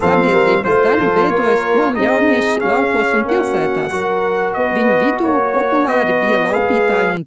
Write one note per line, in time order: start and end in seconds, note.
0.00 0.31 F3
0.00 0.64 C4
0.00 0.31 A4
0.00 0.64 F5
0.31 0.64 G3
0.31 0.64 A#4
0.64 0.98 A3
0.64 1.94 F4
0.64 1.29 C5
0.64 0.98 C5
0.98 1.29 F3
0.98 1.29 A4
1.29 1.95 A#3
1.29 1.95 A#4
1.29 1.94 C#5
1.94 2.60 C4
1.94 2.59 D#4
1.94 3.28 G#4
1.94 2.59 D#5
2.59 3.89 C#4
2.59 3.25 C#4
2.59 3.25 F5
3.25 3.90 A#3
3.25 3.92 F#4
3.25 4.53 F#5
3.90 4.55 F#3
3.90 6.49 F#4
3.90 4.56 A#4
4.53 5.21 B3
4.53 5.21 B4
4.53 5.18 D#5
5.22 5.87 A#3
5.22 5.87 C#5
5.22 5.88 C#5
5.87 6.52 B3
5.87 7.17 B4
5.87 6.53 D#5
6.49 7.15 G#4
6.49 7.17 F5
6.56 7.17 G#3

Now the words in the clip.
sabiedrības daļu veidoja skolu jaunieši laukos un pilsētās. Viņu vidū populāri bija laupītāju un